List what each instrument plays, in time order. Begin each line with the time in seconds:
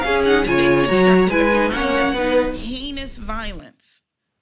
0.00 viola C#4, cello C#4, violin G#4 F5
0.25 viola D#4, violin F#5
0.46 cello C#3, viola F4, violin C#5 G#5
0.87 cello F#3, viola F#4, violin A#5
1.28 cello G#3, viola E4, violin B4 G#5
1.52 viola D#4
1.71 cello A#3, viola C#4, violin C#5 F#5
2.13 cello B3, viola D#4, violin B4